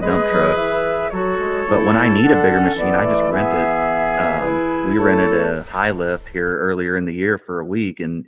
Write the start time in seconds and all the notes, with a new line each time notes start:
0.00 G#3 G#4 B4 D#5
0.31 F#3
0.54 E3 E5
1.09 F#3 F#4 A4 C#5
1.39 G#3
1.65 A3 E4
2.20 D3 D4 F#5
2.48 C#4
2.74 E3 B3 D5
3.03 A3
3.31 B3 G#4 E5
4.39 E4 B4
4.97 A3 A4 C#5